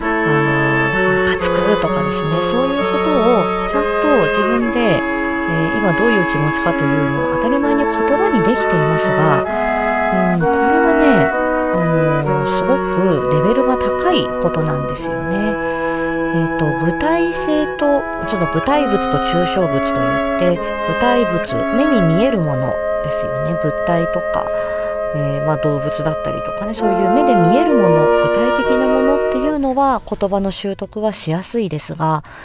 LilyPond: <<
  \new Staff \with { instrumentName = "flute" } { \time 4/4 \tempo 4 = 65 cis''2. dis''4~ | dis''4 cis''2.~ | cis''4~ cis''16 dis''4 e''4 fis''8 e''16~ | e''16 dis''4 cis''4 dis''4.~ dis''16~ |
dis''16 gis''2.~ gis''8.~ | gis''16 fis''4 e''4 dis''4 e''8.~ | e''16 dis''2.~ dis''8.~ | dis''4 f''4 d''4 dis''4 | }
  \new Staff \with { instrumentName = "oboe" } { \time 4/4 a'4. b'8 cis''2 | c''4 gis'2.~ | gis'16 a'2 gis'4 fis'8.~ | fis'8. b'8 ais'4 b'4.~ b'16~ |
b'2.~ b'8. cis''16~ | cis''16 dis''4 cis''4 c''4 cis''8.~ | cis''16 c''2.~ c''8.~ | c''2 ais'2 | }
  \new Staff \with { instrumentName = "clarinet" } { \time 4/4 e'4 fis'8 gis'4. a'4 | gis'8. fis'16 e'2.~ | e'4~ e'16 fis'4 b4 cis'8.~ | cis'16 dis'8 e'8 fis'2~ fis'8.~ |
fis'16 e'2~ e'8 fis'8 gis'8.~ | gis'1~ | gis'1~ | gis'4 f'2 fis'4 | }
  \new Staff \with { instrumentName = "bassoon" } { \time 4/4 a8 gis8 fis8 f8 fis8 f8 fis4 | gis4 cis2~ cis16 cis'8 b16~ | b16 a4 gis8 fis8 gis4 ais8.~ | ais16 b4 fis4 b4 b,8.~ |
b,16 e2. e'8.~ | e'16 c'4 cis'4 gis4 cis'8.~ | cis'16 gis2.~ gis8.~ | gis4 a4 ais4 dis4 | }
>>